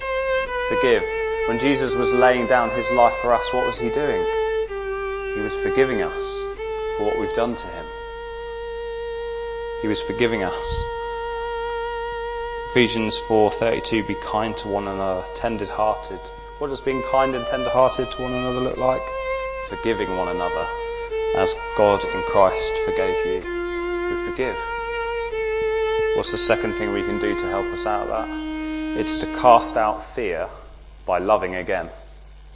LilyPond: \new Staff \with { instrumentName = "violin" } { \time 4/4 \tempo 4 = 64 c''8 b'8 a'4 g'8 c''4 b'8 | a'4 g'2 a'4 | ais'1~ | ais'1~ |
ais'2 c''8 d''8 dis''4 | c''4 ais'4. a'8 ais'4 | a'4 f'4 ais'4 a'4 | f'2 dis'2 | }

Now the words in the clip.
Forgive. When Jesus was laying down his life for us, what was he doing? He was forgiving us for what we've done to him. He was forgiving us. Ephesians 4:32 be kind to one another, tender-hearted, what does being kind and tender hearted to one another look like? Forgiving one another as God in Christ forgave you. We forgive. What's the second thing we can do to help us out of that? It's to cast out fear by loving again.